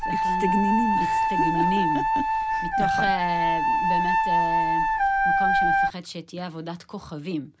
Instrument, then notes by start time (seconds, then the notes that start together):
flute
0.00 A5
2.72 G5
3.16 A5
4.98 G5